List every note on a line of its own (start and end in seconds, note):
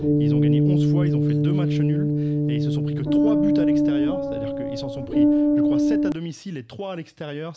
0.00 3.05 D3
3.06 4.06 D4
4.06 5.08 C#4
5.12 6.12 D4